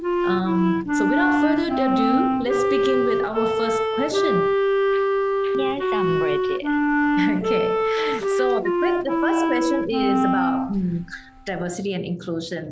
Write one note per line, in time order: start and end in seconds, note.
0.00 0.41 F4
0.42 0.83 E4
0.85 1.66 D4
1.66 2.46 C4
2.46 3.28 G4
3.31 4.11 A4
4.11 5.75 G4
5.76 6.59 F#4
6.61 7.40 D4
7.40 8.20 A4
8.20 8.62 G4
8.62 9.03 F4
9.05 9.87 E4
9.88 10.70 C4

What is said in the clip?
Um, so without further ado, let's begin with our first question. Yes, I'm ready. Okay, so the the first question is about um, diversity and inclusion.